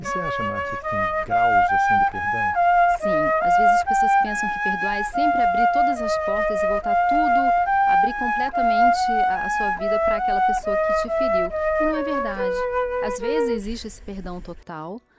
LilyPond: \new Staff \with { instrumentName = "flute" } { \time 4/4 \tempo 4 = 141 cis''2 dis''4 f''4 | g''4 gis''4 f''4 dis''4 | f''4 g''4 gis''2 | f''2 dis''2 |
f''2 g''4 gis''4 | f''4 fis''4 gis''4 e''4 | fis''4 dis''4 e''4 dis''4 | cis''4 b'2 ais'4 | }